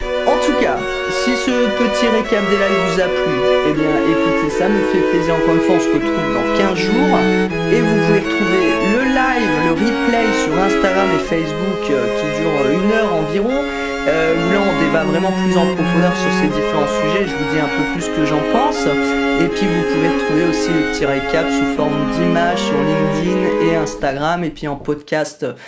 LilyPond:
<<
  \new Staff \with { instrumentName = "violin" } { \time 4/4 \tempo 4 = 80 d''4 fis''4 d''4 e''4 | d''4 cis''4 b'2 | e''4 fis''4 gis''4 fis''8 gis''16 a''16 | gis''4 fis''4 e''4 dis''4~ |
dis''2 f''2 | ais''4 gis''4 dis''4 fis''4 | dis''4 f''4 gis''4. fis''8 | f''4 dis''4 cis''4 b'4 | }
  \new Staff \with { instrumentName = "violin" } { \time 4/4 b'4 cis''4 b'4 cis''4 | b'4 a'2 gis'4 | b'4 a'4 gis'4 cis''4 | b'4 ais'4 gis'8 ais'8 c''4~ |
c''2 cis''2~ | cis''8. c''16 cis''4 c''4 ais'4 | gis'1~ | gis'2 ais'4 gis'4 | }
  \new Staff \with { instrumentName = "viola" } { \time 4/4 fis'2. g'4 | fis'4 e'4 fis'4 e'4~ | e'4 dis'4 e'2 | dis'4 cis'8 dis'8 e'8 fis'8 gis'4~ |
gis'2. cis'4 | fis'4 gis'2 cis'4 | dis'4 cis'4 dis'8 cis'8 dis'4 | cis'4 c'4 ais8 dis'4. | }
  \new Staff \with { instrumentName = "cello" } { \time 4/4 b4 ais4 b4 ais4 | b4 cis'4 dis'4 e'4 | gis4 fis4 e4 a4 | b4 ais8 c'8 cis'4 gis4~ |
gis2 cis'4 a8 gis8 | fis4 f8 fis8 gis4 ais4 | c'4 cis'4 c'2 | cis'4 gis4 g4 gis4 | }
>>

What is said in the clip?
En tout cas, si ce petit récap des lives vous a plu, eh bien écoutez, ça me fait plaisir. Encore une fois, on se retrouve dans 15 jours. Et vous pouvez retrouver le live, le replay sur Instagram et Facebook euh, qui dure euh, une heure environ, euh, où là on débat vraiment plus en profondeur sur ces différents sujets. Je vous dis un peu plus que j'en pense. Et puis vous pouvez retrouver aussi le petit récap sous forme d'images sur LinkedIn et Instagram, et puis en podcast